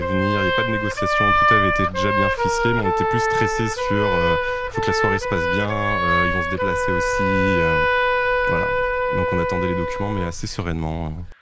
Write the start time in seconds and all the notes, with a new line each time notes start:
0.00 C5
0.95 D5
1.93 C5
2.37 A#4
2.83 A4
3.76 B4
4.73 A4
5.20 B4
5.68 C#5
6.57 B4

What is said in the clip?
venir. Il n'y avait pas de négociation. Tout avait été déjà bien ficelé, mais on était plus stressé sur. Euh, faut que la soirée se passe bien. euh, ils vont se déplacer aussi. euh, voilà. Donc, on attendait les documents, mais assez sereinement. euh,